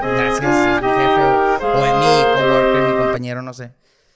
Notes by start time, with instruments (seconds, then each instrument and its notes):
0.00 bassoon C4, clarinet G#4, oboe D#5, flute G#5
0.41 bassoon D4, clarinet F4, oboe F5
0.79 bassoon D#4, clarinet G4, oboe D#5, flute G5
1.19 oboe A#4
1.59 bassoon G#3, clarinet G#4, oboe C5, flute F5
2.02 bassoon A#3
2.37 bassoon C4, clarinet G4, flute D#5